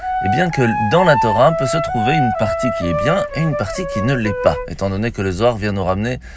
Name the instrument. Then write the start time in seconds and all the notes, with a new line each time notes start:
flute
0.00 F#5
0.49 G#5
0.94 A5
1.44 E5
1.88 F#5
2.34 E5
2.81 D5
3.29 C#5
3.50 D5
3.65 E5
3.73 C#5
4.23 B4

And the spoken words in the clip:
eh bien que dans la Torah peut se trouver une partie qui est bien et une partie qui ne l'est pas étant donné que le Zohar vient nous ramener